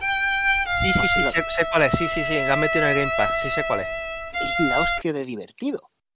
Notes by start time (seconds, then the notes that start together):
0.00 G5
0.65 F5
1.33 E5
4.32 F5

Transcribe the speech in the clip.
Sí, No, sí, sí lo- sé, sé cuál es. Sí, sí, sí, lo han metido en el Game Pass. Sí, sé cuál es. Es la hostia de divertido.